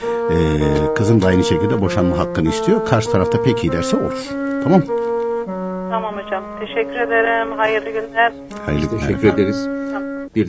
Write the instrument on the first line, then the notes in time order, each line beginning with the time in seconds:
bassoon
0.00 A#3
0.58 D#3
1.20 A#3
1.82 F3
2.44 A3
3.04 A#3
3.66 C4
4.24 C#4
4.87 A#3
5.45 F#3
6.10 G#3
6.67 C#3
8.49 G#3
9.08 C#4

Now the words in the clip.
e, kızın da aynı şekilde boşanma hakkını istiyor. Karşı tarafta peki derse olur. Tamam. Tamam hocam. Teşekkür ederim. Hayırlı günler. Hayırlı günler teşekkür efendim. ederiz. Tamam. Bir